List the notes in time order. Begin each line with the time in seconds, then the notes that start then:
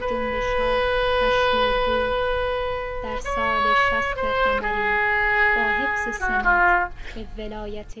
0.00 B4
3.24 C#5
4.16 C5
4.61 G#4
6.20 F#4
6.43 F4